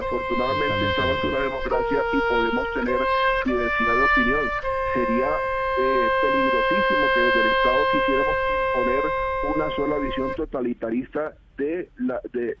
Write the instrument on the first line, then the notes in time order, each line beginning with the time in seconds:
oboe
0.00 C5
1.70 A#4
2.87 C5
3.46 D5
4.63 C5